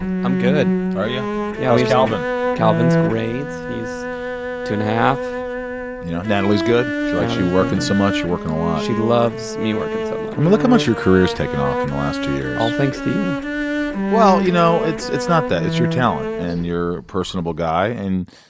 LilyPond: \new Staff \with { instrumentName = "cello" } { \time 4/4 \tempo 4 = 116 fis2 gis4 a4 | b4 e4 b2~ | b1 | e'4 d'4 cis'4 d'4 |
gis2 a2 | d4 ais4 b4 cis'4 | d'4 cis'4 d'4 g4 | a4 b4 e4 a4 | }